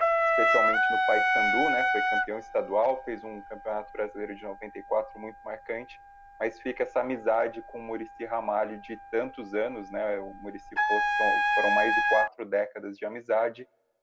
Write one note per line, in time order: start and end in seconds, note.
0.00 0.73 E5
0.73 2.26 F#5
2.26 10.72 G5
10.76 12.28 G#5